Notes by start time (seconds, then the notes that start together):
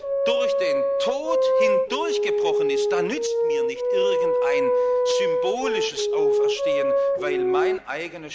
0.00 C#5
1.24 C5
1.87 G#4
3.13 A#4
3.74 B4
5.60 A4
5.94 G#4
6.56 C#5
7.17 F#4